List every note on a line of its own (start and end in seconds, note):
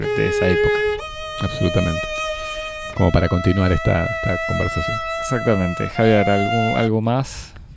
0.03 0.98 G#4
0.98 2.95 D#5
2.96 5.91 E5
5.93 6.89 F5